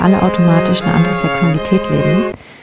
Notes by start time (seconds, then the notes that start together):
0.00 G#3 G#4 C5 D#5
0.40 F#3
0.80 F3 C#5 F5
1.19 C#3
1.55 G#3 C5 D#5
1.97 F#4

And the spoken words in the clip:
alle automatisch eine andere Sexualität leben.